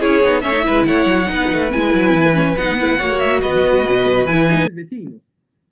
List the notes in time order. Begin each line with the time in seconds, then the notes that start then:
0.00 C#4 E4 G#4 C#5
0.23 B3 D#4
0.41 A3 C#4 C#5 E5
0.52 D#4
0.61 E4 B4
0.69 G#3
0.86 A3 C#5 F#5
1.05 F#3
1.26 B3 D#4 B4
1.52 A3
1.71 G#3 E4 G#5
1.94 F#3
2.13 E3
2.33 C#4
2.56 B3 D#4 F#5
2.79 E4
2.97 A#3 F#4 C#5
3.19 E5
3.41 B3 B4 D#5
3.84 B2
4.25 E3 E4 G#5
4.48 D#4